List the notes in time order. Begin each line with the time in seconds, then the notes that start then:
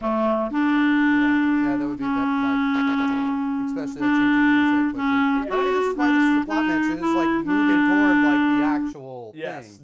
0.01 A3
0.50 D4
1.98 C#4
3.98 D4
4.95 C#4
5.47 F#4
5.95 D4
6.46 D#4
6.98 E4
7.44 D4